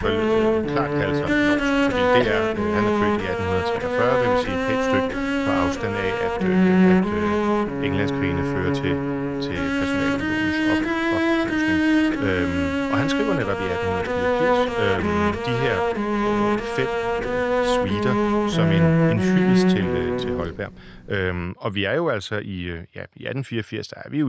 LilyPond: \new Staff \with { instrumentName = "cello" } { \time 4/4 \tempo 4 = 94 a4 d4 d'8 cis'8 b8 a8 | gis4 ais4 b4 c'4 | cis'4 ais4 fis4 gis4 | cis2. cis'4 |
dis'4 e'4 dis'4 cis'4~ | cis'4 ais4 b4 ais8 gis8 | ais4 gis4 ais4 b4 | gis4 e4 fis4 b,4 | }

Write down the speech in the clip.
fald øh, klart kalde sig norsk, fordi det ja. er, øh, han er født i 1843, det vil sige et pænt stykke på afstand af, at, øh, at øh, Englandskrigene fører til til personalunionens op, opløsning. Øhm, og han skriver netop i 1884 øhm, de her øh, fem øh, suiter som en, en hyldest til, øh, til Holberg. Øhm, og vi er jo altså i, øh, ja, i 1884, der er vi jo